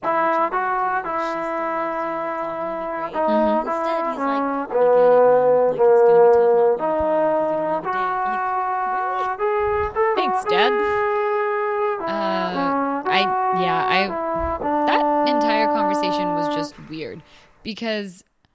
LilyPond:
\new Staff \with { instrumentName = "trombone" } { \time 4/4 \tempo 4 = 115 e'4 fis'4 e'2~ | e'2 dis'4 e'4 | cis'4 b2 ais4~ | ais4 dis'2 fis'4~ |
fis'2 gis'4 a'8 fis'8 | gis'2. e'4 | cis'4 fis'2 e'4 | d'1 | }